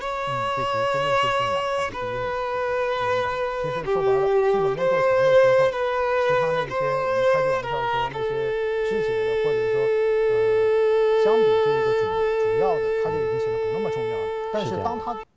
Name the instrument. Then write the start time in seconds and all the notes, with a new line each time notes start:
violin
0.00 C#5
1.93 B4
3.85 G4
4.77 C5
5.71 B4
6.69 C5
7.62 A#4
8.13 A4